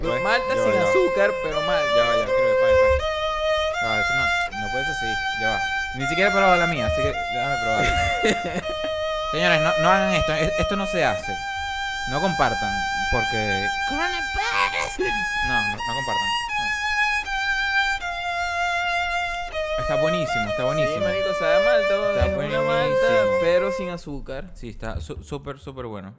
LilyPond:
\new Staff \with { instrumentName = "violin" } { \time 4/4 \tempo 4 = 80 c''2 d''4 c''4 | dis''4 f''4 g''2 | f''4 dis''8 f''2 dis''8~ | dis''2. g''4~ |
g''1 | gis''4 ais''4 gis''4 g''4 | f''2 dis''4 f''16 dis''8. | d''2 c''2 | }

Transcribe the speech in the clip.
Pues, Malta ya sin va, ya va. azúcar, pero Malta. Ya va, ya quiero ver, pa, pa. Ya va, esto no, no puede ser así. Ya va. Ni siquiera he probado la mía, así que déjame probar. Señores, no, no hagan esto. Es- Esto no se hace. No compartan, porque... No, no, no compartan. No. Está buenísimo, está buenísimo. Sí, marico, sabe a Malta. Está es una Malta, pero sin azúcar. Sí, está su- súper, súper bueno.